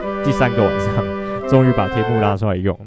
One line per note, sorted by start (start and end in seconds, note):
0.00 1.41 G3
0.00 1.89 G4
0.00 1.40 B4
0.00 1.39 D5
1.39 1.63 C4
1.39 2.33 C5
1.39 1.86 E5
1.63 1.74 B3
1.76 1.99 C4
1.88 2.33 A4
1.88 2.33 F#5
1.99 2.33 A3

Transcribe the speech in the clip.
第三个晚上，终于把天幕拉出来用。